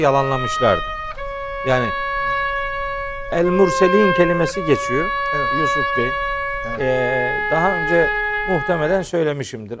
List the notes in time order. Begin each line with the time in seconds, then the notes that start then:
0.00 D#5
1.17 C#5
3.43 C5
4.52 C#5
6.78 G#4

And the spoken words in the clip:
yalanlamışlardı. Yani el murselin kelimesi geçiyor. Evet. Yusuf Bey. Evet. Ee, daha önce muhtemelen söylemişimdir